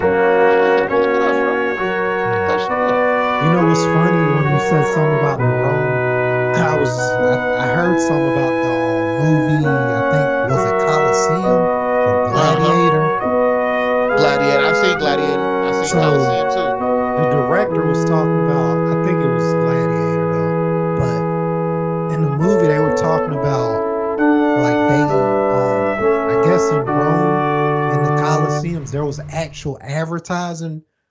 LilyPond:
<<
  \new Staff \with { instrumentName = "trumpet" } { \time 4/4 \tempo 4 = 67 fis'4 cis''2 d''4 | cis''2 b'4.~ b'16 fis''16~ | fis''8. gis''2 fis''4 e''16~ | e''8. dis''4 cis''4 dis''4 f''16~ |
f''8. fis''2 dis''4 e''16~ | e''1~ | e''2. fis''4 | e''2 d''2 | }
  \new Staff \with { instrumentName = "horn" } { \time 4/4 cis'4 fis'4 ais'4 b'4~ | b'4 ais'4 fis'4.~ fis'16 b'16~ | b'2~ b'8. cis''4 ais'16~ | ais'8. b'4 ais'4 b'4~ b'16~ |
b'8. ais'4 cis''4 b'4~ b'16~ | b'1~ | b'4 cis''4 a'2 | b'4 a'2. | }
  \new Staff \with { instrumentName = "trombone" } { \time 4/4 ais4 cis'4 fis'2 | gis'4 fis'8 e'8 dis'2~ | dis'8. e'2 cis'4 fis'16~ | fis'2.~ fis'8. gis'16~ |
gis'8. cis'4 fis'2 gis'16~ | gis'1~ | gis'4 a'4 e'4 d'4~ | d'4 cis'4 fis'2 | }
  \new Staff \with { instrumentName = "tuba" } { \time 4/4 fis4 ais4 fis4 b4 | e4 fis4 b,2 | b8. e'4. dis'8 ais4 fis16~ | fis8. b4 fis4 b4 gis16~ |
gis8. fis4 ais4 b4 e16~ | e1~ | e4 a8 b8 cis'4 d'4 | g4 a4 d2 | }
>>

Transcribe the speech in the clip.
Yeah, look it up, bro. Look Man. that shit up. You know what's funny when you said something about the Rome? I was I, I heard something about the um, movie. I think was it Coliseum or Gladiator. Gladiator. I've seen Gladiator. I've seen So- Coliseum too. The director was talking about i think it was gladiator though but in the movie they were talking about like they um i guess in rome in the coliseums there was actual advertising